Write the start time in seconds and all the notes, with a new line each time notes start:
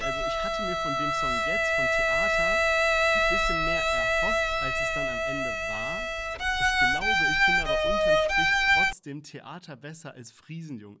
0.00 E5
6.39 F#5
7.00 G5
7.65 D#5
8.28 G5